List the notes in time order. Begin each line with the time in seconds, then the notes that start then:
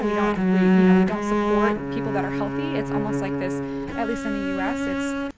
0.00 G#3
0.36 F#3
1.09 G#3
1.76 C#3
3.91 C#4